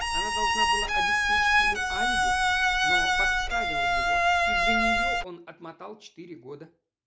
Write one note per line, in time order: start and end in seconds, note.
0.00 0.87 A#5
0.88 1.75 G#5
1.75 3.49 F#5
3.50 5.24 F5